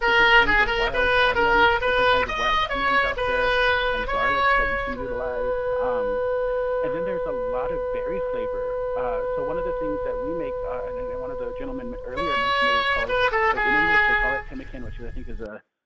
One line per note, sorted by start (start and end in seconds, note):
0.01 0.46 A#4
0.46 0.66 G#4
0.66 0.89 A#4
0.93 1.35 B4
1.35 1.80 A#4
1.81 2.26 B4
2.28 2.69 D#5
2.69 3.14 C#5
3.17 4.07 B4
4.07 4.96 C#5
4.96 12.16 B4
12.16 13.06 C#5
13.08 13.30 B4
13.31 13.54 A4
13.56 14.46 G#4